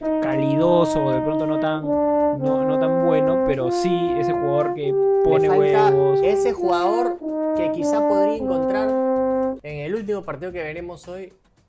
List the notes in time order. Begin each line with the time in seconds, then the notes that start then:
0.01 D#4
1.82 D4
2.38 C4
3.58 F4
4.82 G4
6.57 F4
7.21 D#4
7.78 D4
8.38 C4